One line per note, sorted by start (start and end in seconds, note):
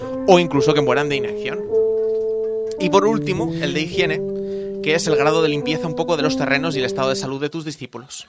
0.00 0.55 C4
0.55 1.10 A3
1.10 1.66 G#3
1.68 2.78 A3
2.78 3.05 D4
3.05 3.33 D3
3.35 3.63 E3
3.63 3.91 F3
3.92 5.04 G3
5.05 5.61 A3
5.61 6.17 B3
6.18 6.72 C4
6.72 7.28 G3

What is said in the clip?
o incluso que mueran de inacción. Y por último, el de higiene, que es el grado de limpieza un poco de los terrenos y el estado de salud de tus discípulos.